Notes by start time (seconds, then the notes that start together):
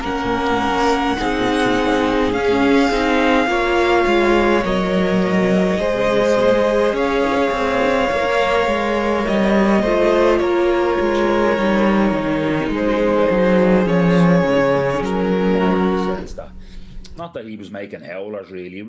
0.00 A#3 C#4 A#4 F#5
1.17 C4 D#4 G#4
2.32 C#4 F5
2.90 C4 D#4
3.46 A#3 F4 C#5
4.06 G#3
4.64 F#3 A#4 D#5
5.78 G#3 G#4 C5
6.92 C#4 C#5 F5
7.51 C4
8.11 A#3 A#4
8.67 G#3
9.27 G3 D#5
9.81 A3 F4 C5
10.38 A#3 A#4 C#5
11.00 G#3
11.57 G3 D#4
12.12 D#3
12.69 G#3 G#4
12.75 C5
13.30 F#3
13.84 F3 C#4 C#5
14.42 C#3
15.01 F#3 A#4
15.58 F#4